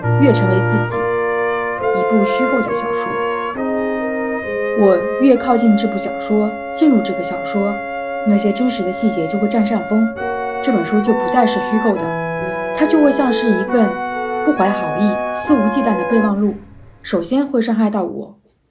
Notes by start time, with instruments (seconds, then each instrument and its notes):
0.00 tuba A#2, trombone D4, horn F4, trumpet A#4
0.90 tuba A#3, trombone F4, horn A#4, trumpet D5
1.77 tuba A3, horn C5, trumpet F5
2.65 tuba A#3, horn A#4, trumpet C#5
3.54 tuba C4, trombone D#4, horn G#4, trumpet D#5
3.99 horn A#4
4.42 tuba G#3, trombone G#4, horn C5
5.31 tuba C#4, horn C#5, trumpet F5
10.16 tuba A#3, trombone F#4, trumpet F#5
11.03 tuba B3, horn B4, trumpet A5
11.93 tuba E3, trombone E4, trumpet G#5
12.40 tuba F#3
12.82 tuba G#3
13.26 tuba A3
13.65 tuba B3, trombone F#4, trumpet F#5
14.12 horn A4
14.56 horn D#5, trumpet G#5
15.46 tuba C#4, trombone F4, horn C#5
15.90 horn B4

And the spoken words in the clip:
越成为自己。一部虚构的小说，我越靠近这部小说，进入这个小说，那些真实的细节就会占上风，这本书就不再是虚构的，它就会像是一份不怀好意、肆无忌惮的备忘录，首先会伤害到我。